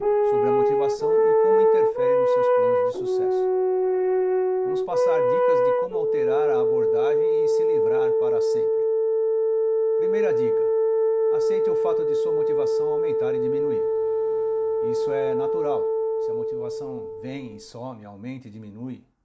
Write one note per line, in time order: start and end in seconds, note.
0.00 0.99 G#4
0.99 1.94 A4
1.94 2.93 B4
2.95 4.90 F#4
4.90 5.88 B4
5.91 17.71 A4